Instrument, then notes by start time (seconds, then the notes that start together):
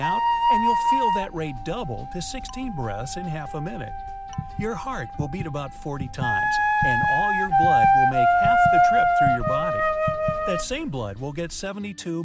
flute
0.00 A#5
1.25 G5
6.20 G#5
7.50 G5
8.12 F5
9.39 D#5